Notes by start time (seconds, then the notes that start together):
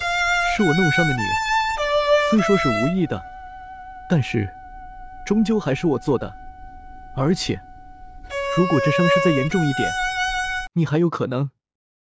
0.00 F5
0.58 F#5
1.17 A5
1.77 D5
2.38 E5
2.97 F#5
8.30 C#5
9.50 F#5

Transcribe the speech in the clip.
是我弄伤的你，虽说是无意的，但是终究还是我做的。而且，如果这伤势再严重一点，你还有可能。